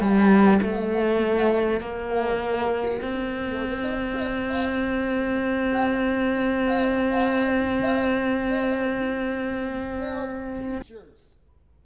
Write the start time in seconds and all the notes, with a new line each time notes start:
0.00 G3
0.62 A3
1.80 A#3
3.01 C4